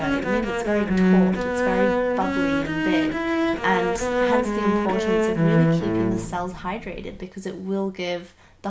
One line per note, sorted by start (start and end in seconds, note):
0.00 0.22 C#4
0.23 0.43 B3
0.43 0.65 A#3
0.65 0.87 G#3
0.89 1.33 F#3
1.35 2.21 B3
2.21 2.65 C#4
2.65 3.10 D#4
3.12 3.57 E4
3.57 3.99 A#3
3.99 4.43 B3
4.44 4.88 G#3
4.91 5.35 A3
5.35 5.80 E3
5.80 6.24 A2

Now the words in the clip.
it means it's very taut, it's very bubbly and big, and hence the importance of really keeping the cells hydrated because it will give the